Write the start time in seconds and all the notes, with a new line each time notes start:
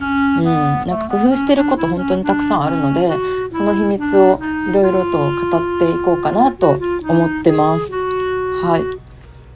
0.00 C#4
0.43 B3
0.88 A3
1.08 B3
1.29 C#4
1.54 D4
1.76 E4
1.95 C#4
2.22 D4
2.60 C#4
3.06 F#4
3.50 E4
3.96 D4
4.37 D#4
4.80 F4
6.59 F#4
6.79 F4
7.00 D#4
7.45 G#4
7.89 F#4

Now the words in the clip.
うん、なんか工夫してること本当にたくさんあるのでその秘密をいろいろと語っていこうかなと思ってます。はい、